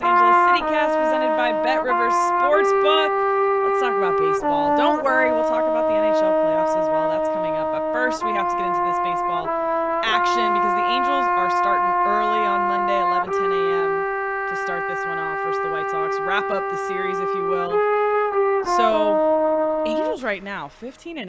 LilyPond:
\new Staff \with { instrumentName = "trombone" } { \time 4/4 \tempo 4 = 95 f'4 dis'2 f'4 | g'2. d'4 | dis'1~ | dis'4 f'2 e'4 |
f'1~ | f'4 g'2.~ | g'1 | gis'4 g'8 f'8 dis'2 | }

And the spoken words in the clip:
Angeles City Cast presented by Bet Rivers Sportsbook. Let's talk about baseball. Don't worry, we'll talk about the NHL playoffs as well. That's coming up. But first, we have to get into this baseball action because the Angels are starting early on Monday, 11 10 a.m. to start this one off versus the White Sox. Wrap up the series, if you will. So, Angels right now, 15 and